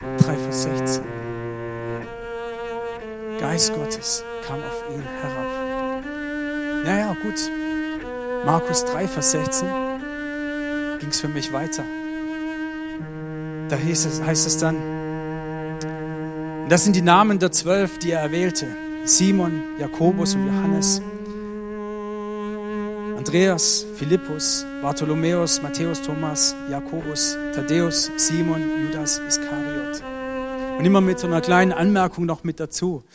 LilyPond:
\new Staff \with { instrumentName = "cello" } { \time 4/4 \tempo 4 = 60 c4 ais,4 ais4 a4 | ais4 c'4 d'4 dis'4 | b4 c'4 d'4 dis'4~ | dis'4 dis2.~ |
dis4.~ dis16 dis'2~ dis'16 | g4 gis2. | cis'2. d'4 | dis'4 d'4 c'4 b4 | }